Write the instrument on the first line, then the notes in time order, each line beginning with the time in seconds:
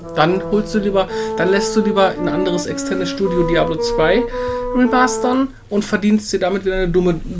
bassoon
0.00 E3
1.07 A3
2.14 D4
2.66 C#4
3.22 B3
3.75 A#3
4.29 B3
4.82 A3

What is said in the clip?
Dann holst du lieber, dann lässt du lieber ein anderes externes Studio Diablo 2 remastern und verdienst dir damit wieder eine dumme,